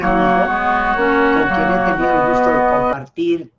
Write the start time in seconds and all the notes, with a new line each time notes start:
0.00 F#3 A#3 F#4 C#5
0.47 G#3 B3
0.95 A#3 C#4
1.47 F#3 A#3
1.96 B3 D#5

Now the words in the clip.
amigo, con quien he tenido el gusto de compartir